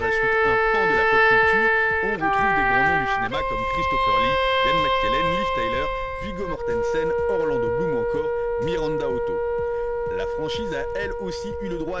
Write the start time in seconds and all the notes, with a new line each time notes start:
0.00 A4
2.19 G4
3.31 C5
6.56 A#4